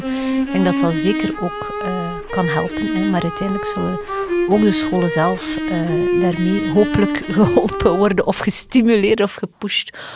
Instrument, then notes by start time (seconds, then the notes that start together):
viola
0.00 C4
0.46 C#4
0.88 D#4
1.34 G#4
2.29 A#4
2.69 D#4
3.16 G#4
4.07 G4
4.28 F4
4.51 D#4
4.93 A#4
5.41 D#4
5.87 F4
6.31 D#4
6.75 D4
7.23 D#4
7.43 F4
7.68 G4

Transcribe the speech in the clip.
Ik denk dat dat zeker ook kan helpen. Hè. Maar uiteindelijk zullen ook de scholen zelf daarmee hopelijk geholpen worden of gestimuleerd of gepusht